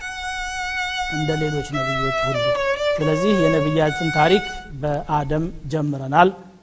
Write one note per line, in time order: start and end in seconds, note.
0.00 1.71 F#5
1.73 2.34 E5
2.34 2.55 D5
2.56 2.76 C#5
2.76 2.98 D5
3.00 3.84 C#5
3.84 4.70 F#5